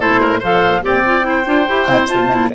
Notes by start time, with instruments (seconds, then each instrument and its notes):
0.00 bassoon A3, clarinet E4, oboe A4, flute C5
0.20 oboe A#4
0.39 bassoon F3, clarinet A4, oboe C5, flute F5
0.82 bassoon C4, clarinet G4, oboe D5, flute G5
1.04 clarinet F4
1.22 clarinet E4
1.28 oboe C5
1.45 bassoon D4, clarinet F4
1.67 bassoon E4, clarinet G4
1.87 bassoon C4, clarinet E4
2.07 clarinet F4, bassoon F4, flute A5
2.30 clarinet E4